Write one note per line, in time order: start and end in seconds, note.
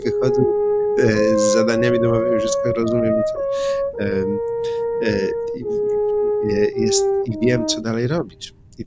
0.00 1.12 G#4
1.12 1.67 C5
1.67 2.79 C#5
2.82 3.35 D#5
3.35 3.91 C#5
3.93 5.61 A#4
5.61 6.71 G#4
6.71 7.27 G4
7.28 7.84 D#4